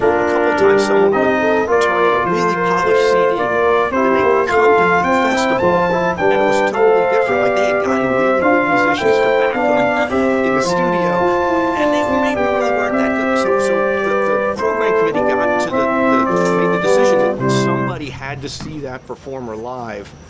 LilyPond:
<<
  \new Staff \with { instrumentName = "trumpet" } { \time 4/4 \tempo 4 = 107 ais'2 dis''4 d''4 | c''2 d''4 c''4 | f''4 g''4 a''4 g''4 | f''2 e''4 f''4 |
g''4 f''4 e''4 a''4~ | a''2 g''8 f''8 e''4 | d''2 c''4 d''4 | e''4 d''2 c''4 | }
  \new Staff \with { instrumentName = "horn" } { \time 4/4 f'4 g'4. a'8 ais'4 | a'8 ais'8 c''4 ais'4 g'4 | a'4 c''2 b'4 | c''4 d''4 c''4. b'8 |
c''4 d''4 c''2~ | c''4 d''2~ d''8 c''8~ | c''4 b'4 a'4 g'8 f'8 | e'4 a'4 g'8 f'8 e'4 | }
  \new Staff \with { instrumentName = "trombone" } { \time 4/4 d'2 dis'4 f'4~ | f'2. e'4 | f'4. e'8 f'8 e'8 d'4 | a'4 g'2 f'4 |
e'4 d'4 g'4 f'4~ | f'2 g'2~ | g'2 e'4 d'4 | c'2 b4 g4 | }
  \new Staff \with { instrumentName = "tuba" } { \time 4/4 ais4 g4 c'4 ais4 | f4 a4 ais4 c'8 ais8 | a8 f8 c'4 f4 g4 | a4 b4 c'4 d'4 |
a4 b4 c'4 f4 | f'8 e'8 d'8 c'8 b4 c'4 | g2 a4 b4 | c'4 f4 g4 c4 | }
>>